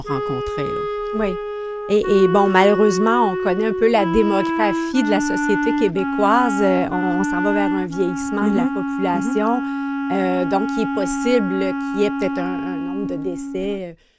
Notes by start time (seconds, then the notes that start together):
0.04 G#4
2.00 F#4
3.94 E4
4.92 D4
5.92 C#4
6.89 D4
7.87 C#4